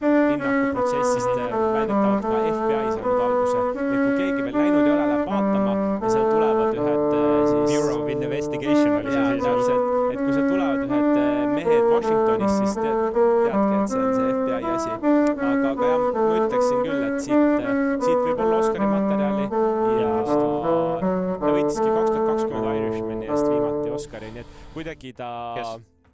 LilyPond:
\new Staff \with { instrumentName = "bassoon" } { \time 4/4 \tempo 4 = 80 d'8 cis'8 b4 a8 g8 a4 | b4 cis'4 d'4 g4 | a4 d2~ d8 d'8 | cis'8 b4 cis'4 d'4 ais8 |
a8 g8 a8 ais8 g8 c'4 e'8 | d'8 cis'8 b8 a8 b8 cis'8 d'8 cis'8 | b8 a8 g4 a4 d8 e8 | fis8 d8 a4 a,4 d4 | }